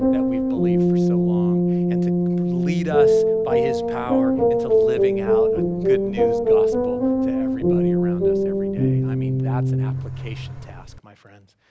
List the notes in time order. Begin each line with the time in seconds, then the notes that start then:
0.00 C4
0.56 F3
2.91 A3
3.48 A#3
4.08 C4
4.38 A#3
4.68 A3
4.97 G3
5.26 A3
5.56 F3
5.83 G3
6.17 A#3
6.44 A3
6.72 B3
7.00 C4
7.62 F3
8.20 G3
8.77 C3